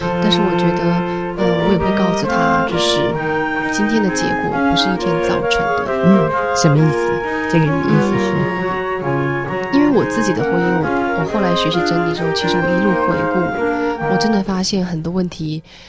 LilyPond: <<
  \new Staff \with { instrumentName = "clarinet" } { \time 4/4 \tempo 4 = 133 c''2. d''4 | dis''4 f''4 d''4 g''4~ | g''4 gis''4 f''4 cis''4 | f''4 e''4 f''4 gis''4~ |
gis''2 ais''2 | gis''4 ais''4 gis''4 fis''4 | f''4 dis''4 f''4 g''4~ | g''4 f''2 g''4 | }
  \new Staff \with { instrumentName = "flute" } { \time 4/4 a'2. ais'4~ | ais'4 c''4 ais'2~ | ais'4 gis'2 ais'8 c''8 | cis''4 c''2 ais'4~ |
ais'4 cis''2.~ | cis''2 c''4 ais'4 | gis'8 ais'8 c''4 f'4 ais'4 | c''2 ais'2 | }
  \new Staff \with { instrumentName = "clarinet" } { \time 4/4 f'1 | g'4 c'4 f'4 dis'4~ | dis'2 cis'8 dis'8 f'4 | ais'8 gis'8 g'4 gis'4 f'4 |
dis'4 f'2 fis'4 | f'4 fis'8 f'8 dis'4 cis'8 dis'8 | f'8. fis'16 gis'2 g'8 f'8 | dis'2 d'4 ais4 | }
  \new Staff \with { instrumentName = "double bass" } { \time 4/4 f2. ais8 a8 | g4 a4 ais4 dis4 | dis'4 c'4 cis'4 ais4~ | ais4 c'8 ais8 gis4 ais4 |
dis'4 cis'8 b8 ais8 gis8 fis4 | cis4 fis4 gis4 ais8 c'8 | cis'4 c'4 d'4 dis'8 d'8 | c'8 ais8 gis4 ais4 dis4 | }
>>